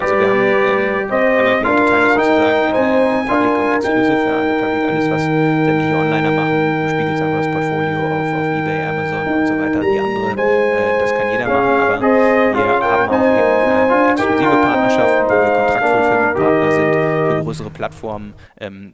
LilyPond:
<<
  \new Staff \with { instrumentName = "trumpet" } { \time 4/4 \tempo 4 = 110 d''2 dis''4 f''4 | g''4 gis''2 g''4~ | g''1~ | g''1~ |
g''2 ais''4 gis''4~ | gis''4 f''4 dis''4 f''8 g''8 | gis''2 g''2 | f''2 dis''2 | }
  \new Staff \with { instrumentName = "horn" } { \time 4/4 b'2 c''4 ais'4~ | ais'4 c''4 ais'2~ | ais'1~ | ais'1~ |
ais'2. c''4~ | c''4 gis'4 c''4 gis'8 ais'8 | c''2 ais'4 c''4~ | c''4 ais'2. | }
  \new Staff \with { instrumentName = "trombone" } { \time 4/4 g'2. f'4 | dis'2 f'4 dis'4~ | dis'1~ | dis'1~ |
dis'1~ | dis'4 cis'4 gis'4 f'4 | dis'4. f'8 g'8 f'8 dis'4~ | dis'4 d'4 g'2 | }
  \new Staff \with { instrumentName = "tuba" } { \time 4/4 g2 c'4 d'4 | dis'4 c'4 d'4 dis'4~ | dis'4 dis2.~ | dis1~ |
dis4 dis'4 g4 gis4~ | gis4 cis'4 c'4 cis'4 | c'8 ais8 c'8 d'8 dis'8 d'8 c'8 ais8 | gis4 ais4 dis2 | }
>>